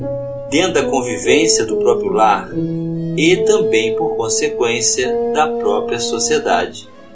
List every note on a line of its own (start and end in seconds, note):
0.00 0.80 C#4
0.80 1.22 B3
1.24 1.67 A3
1.69 2.06 G#3
2.06 2.48 F#3
2.52 3.33 E3
3.33 5.02 A3
5.02 6.70 A#3